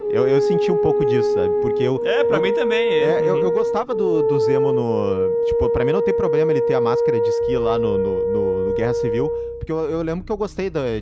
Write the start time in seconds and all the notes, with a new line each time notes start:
0.00 G#4
1.94 A#4
3.89 A4
4.85 A#4